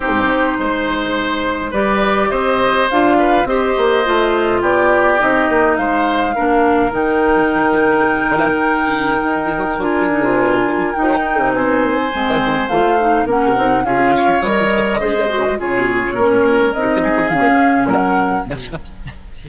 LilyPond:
<<
  \new Staff \with { instrumentName = "flute" } { \time 4/4 \tempo 4 = 104 c''2. d''4 | dis''4 f''4 dis''2 | d''4 dis''4 f''2 | g''1~ |
g''4 gis''2 g''4 | gis''2 f''4 fis''4 | f''4 dis''2 cis''4~ | cis''4 dis''4 f''4 fis''4 | }
  \new Staff \with { instrumentName = "oboe" } { \time 4/4 g'4 c''2 b'4 | c''4. b'8 c''2 | g'2 c''4 ais'4~ | ais'1~ |
ais'1 | c''2. ais'4 | gis'8 cis''4. c''4 gis'4 | ais'4. gis'4. ais'4 | }
  \new Staff \with { instrumentName = "clarinet" } { \time 4/4 dis'2. g'4~ | g'4 f'4 g'4 f'4~ | f'4 dis'2 d'4 | dis'1~ |
dis'4 f'8 dis'16 f'4~ f'16 dis'4~ | dis'4 c'4 f'8 dis'8 cis'8 dis'8 | f'4 ais'4 gis'8 fis'8 f'4 | cis'4 dis'4 cis'2 | }
  \new Staff \with { instrumentName = "bassoon" } { \time 4/4 c'4 gis2 g4 | c'4 d'4 c'8 ais8 a4 | b4 c'8 ais8 gis4 ais4 | dis1 |
dis'4 d'2 dis'4 | c'4 gis4 a4 ais8 c'8 | cis'4 g4 gis4 cis4 | ais4 c'4 cis'4 fis4 | }
>>